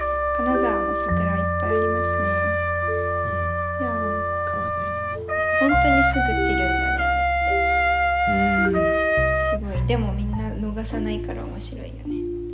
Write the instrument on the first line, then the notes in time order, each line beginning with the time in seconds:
trumpet
0.00 D5
5.28 D#5
5.68 F5
6.13 F#5
6.98 F5
8.73 D#5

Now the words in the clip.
金沢も桜いっぱいありますね。うん。いやー。川沿いにね。本当にすぐ散るんだねあれって。うん。すごい。でもみんな逃さないから面白いよね。